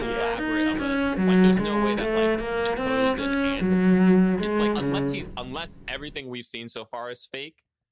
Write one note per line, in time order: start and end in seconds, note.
0.00 0.37 A#3
0.37 0.77 D#4
0.78 1.16 C#4
1.16 1.56 F#3
1.58 1.98 G#3
1.99 2.39 A3
2.39 2.77 A#3
2.77 3.17 C4
3.17 3.57 C#4
3.60 4.38 F#3
4.38 4.78 G#3
4.79 5.19 C#3